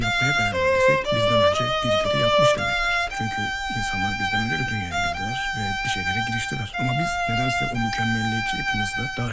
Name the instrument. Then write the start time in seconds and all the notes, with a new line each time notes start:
violin
0.01 F5
0.52 C5
1.04 D5
1.53 D#5
2.04 D5
2.57 F5
3.10 G5
4.91 F5
5.13 G5
6.73 F5
7.74 G5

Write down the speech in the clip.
yapmaya karar verdiysek bizden önce birileri yapmış demektir. Çünkü insanlar bizden önce de dünyaya geldiler ve bir şeylere giriştiler. Ama biz nedense o mükemmelliyetçi yapımızda daha